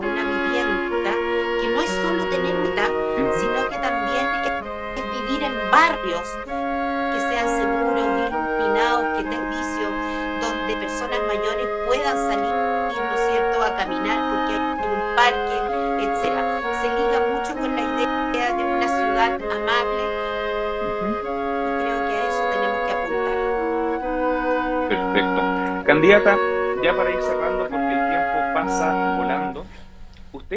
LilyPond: <<
  \new Staff \with { instrumentName = "flute" } { \time 4/4 \tempo 4 = 65 cis''2. dis''4 | f''4 dis''2 f''4~ | f''4 g''4 gis''2 | dis''4 f''4 fis''4 gis''4~ |
gis''8 fis''8 f''4 fis''4 gis''4 | f''4 dis''2 f''4~ | f''4 fis''2. | cis''4 dis''4 f''4 fis''4 | }
  \new Staff \with { instrumentName = "oboe" } { \time 4/4 gis'4 ais'2~ ais'8 c''8 | cis''4 c''2 cis''4~ | cis''8 c''8 ais'4 c''2~ | c''4 cis''2 dis''4 |
c''4 cis''2 dis''4 | cis''4 c''2 cis''4~ | cis''2 b'4 ais'4 | cis''4 b'8 ais'8 gis'4 ais'4 | }
  \new Staff \with { instrumentName = "clarinet" } { \time 4/4 f'2 fis'2 | gis'1 | cis'4 dis'2. | gis'2 ais'4 dis'4 |
gis'2 ais'4 dis'4 | f'8 fis'8 gis'2.~ | gis'4 fis'8 e'8 dis'4 cis'4 | fis'2 cis'2 | }
  \new Staff \with { instrumentName = "bassoon" } { \time 4/4 cis'4 ais4 fis8 f8 dis4 | cis4 gis2 cis'4 | ais4 dis4 gis2~ | gis4 cis'8 c'8 ais4 c'4 |
gis4 cis'8 c'8 ais4 c'4 | cis'4 gis2 cis'4 | b4 ais4 b4 fis4 | ais4 b4 cis'4 fis4 | }
>>